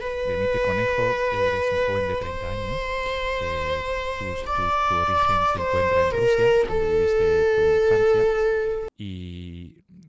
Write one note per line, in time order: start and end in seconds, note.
0.00 2.22 B4
2.22 4.44 C5
4.46 5.57 D5
5.57 6.11 C5
6.11 6.67 A#4
6.68 8.88 A4